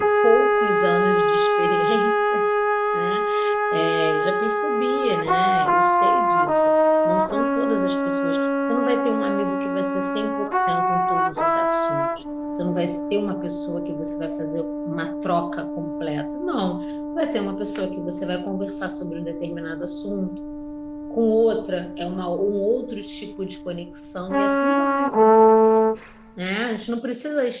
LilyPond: \new Staff \with { instrumentName = "trombone" } { \time 4/4 \tempo 4 = 74 gis'1~ | gis'2~ gis'8 fis'8 f'4 | dis'4 cis'2.~ | cis'4 fis'4 e'4 d'4~ |
d'1~ | d'1~ | d'1~ | d'2 cis'4 a4 | }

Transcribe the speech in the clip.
poucos anos de experiência, né? É, já percebi, né? Eu sei disso. Não são todas as pessoas. Você não vai ter um amigo que vai ser 100% em todos os assuntos. Você não vai ter uma pessoa que você vai fazer uma troca completa. Não. Vai ter uma pessoa que você vai conversar sobre um determinado assunto, com outra é uma, um outro tipo de conexão, e assim vai. Né? A gente não precisa